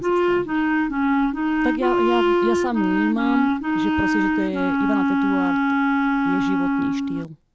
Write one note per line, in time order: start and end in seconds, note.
0.00 0.44 F4
0.44 0.89 D#4
0.89 1.33 C#4
1.33 1.78 D#4
1.79 2.69 F4
2.71 3.14 D#4
3.14 3.59 C#4
3.60 4.51 D#4
4.51 7.24 C#4